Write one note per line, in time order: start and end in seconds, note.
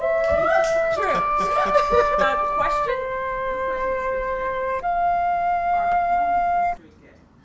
0.00 0.96 E5
0.96 2.87 D5
2.87 4.81 C5
4.81 6.75 F5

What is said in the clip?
True. uh, question? This question is for Jen. Are ponies considered gay?